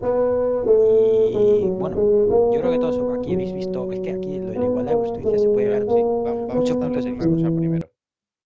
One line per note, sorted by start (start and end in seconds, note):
0.02 0.66 B3
0.66 1.31 A3
1.33 1.60 G#3
1.60 1.93 F#3
1.95 2.28 G#3
2.30 2.61 A#3
2.61 3.27 B3
3.28 4.55 F#3
4.55 4.86 B3
4.86 5.19 A#3
5.24 5.87 G#3
5.87 6.51 A#3
6.51 7.17 B3
7.20 7.81 E3